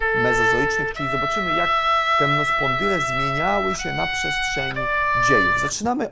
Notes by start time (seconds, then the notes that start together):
0.00 A4
0.95 E5
3.78 F#5
4.75 D5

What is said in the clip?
mezozoicznych, czyli zobaczymy jak temnospondyle zmieniały się na przestrzeni dziejów. Zaczynamy